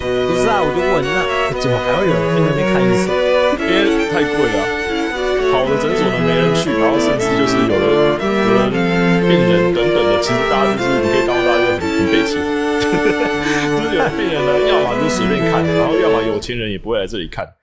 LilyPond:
<<
  \new Staff \with { instrumentName = "violin" } { \time 4/4 \tempo 4 = 117 dis''4. e''8 fis''8 e''8 dis''4 | cis''2 d''4 e''8 fis''16 g''16 | fis''2. e''4~ | e''4 cis''8 d''8 e''4 d''4 |
e''4 f''4 c''4 d''4 | e''4 f''8 a''8 g''4 a''8 g''8 | fis''1 | d''4 e''4. d''8 cis''4 | }
  \new Staff \with { instrumentName = "violin" } { \time 4/4 b'2 cis''4 b'4~ | b'4 ais'4 b'4 a'4~ | a'2 d''8 cis''8 b'8 a'8 | gis'4 e'4 a'8 g'8 f'4 |
g'4 a'2 ais'4~ | ais'4 c''4 d''4 a'4~ | a'1 | b'2 a'8 gis'8 a'4 | }
  \new Staff \with { instrumentName = "viola" } { \time 4/4 fis'1 | gis'4 fis'2 e'4 | d'4. e'8 fis'4 b4~ | b4 a8 b8 cis'4 a4 |
ais4 c'4 f'2 | g'4 f'2 e'4 | d'2.~ d'8 e'8 | fis'4 b4 e'2 | }
  \new Staff \with { instrumentName = "cello" } { \time 4/4 b,4 b4 ais4 b4 | e4 fis4 b4 cis'4 | d'4. cis'8 b8 a8 gis8 fis8 | e4 a4 a,4 d4 |
g4 f2 ais4 | a8 g8 a4 b4 cis'4 | d'2 d4 d'8 cis'8 | b8 a8 gis8 fis8 e4 a4 | }
>>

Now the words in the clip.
不是啊，我就问，那我怎么还会有人去那边看医生？因为太贵了啊、好的诊所呢没人去，然后甚至就是有了有了病人等等的，其实大家就是你可以当做大家就很很北齐好了，就是有的病人呢， 要么就随便看，然后要么有钱人也不会来这里看。